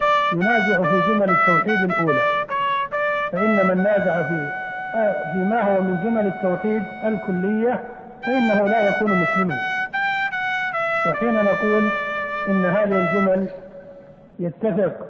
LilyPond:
\new Staff \with { instrumentName = "trumpet" } { \time 4/4 \tempo 4 = 144 d''4 fis''4 d''4 e''4 | fis''8 e''8 d''4 cis''4 d''4 | e''4 fis''2.~ | fis''1~ |
fis''2.~ fis''8. g''16~ | g''8. fis''4 e''4 fis''4 g''16~ | g''8. fis''4 e''4 d''4~ d''16~ | d''2. e''4 | }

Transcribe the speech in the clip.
ينازع في جمل التوحيد الأولى. فإن من نازع في فيما هو من جمل التوحيد الكلية فإنه لا يكون مسلما. وحين نقول إن هذه الجمل يتفق